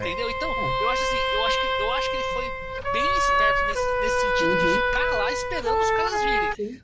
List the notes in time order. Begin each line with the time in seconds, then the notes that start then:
0.00 C5
2.83 C#5
3.74 B4
5.64 A4
6.10 G#4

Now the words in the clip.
Entendeu? Então, É. eu acho assim, eu acho que, eu acho que ele foi bem esperto nesse, nesse sentido de Uhum. ficar lá esperando os caras virem. Sim.